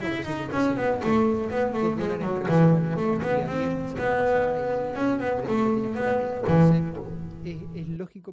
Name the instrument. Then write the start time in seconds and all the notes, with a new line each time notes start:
double bass
0.00 E4
0.24 D#4
0.51 C#4
0.76 B3
1.02 A3
1.50 B3
1.73 A3
1.99 G#3
2.21 F#3
2.48 E3
2.96 A3
3.22 B3
3.46 C4
3.98 B3
4.95 C#4
5.20 B3
5.48 A3
5.95 B3
6.47 E3